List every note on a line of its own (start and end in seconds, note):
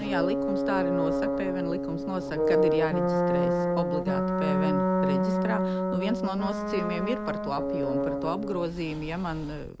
0.00 2.31 C#3
2.33 2.90 D#3
2.90 4.04 F3
4.04 6.35 F#3
6.36 7.51 G#3
7.51 8.66 C#3